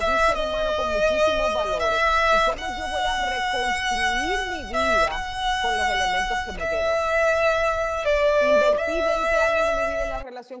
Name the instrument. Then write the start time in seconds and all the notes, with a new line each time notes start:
violin
0.00 E5
0.34 D#5
1.79 E5
2.57 F#5
4.73 E5
5.11 F#5
6.59 E5
8.05 D5
8.77 E5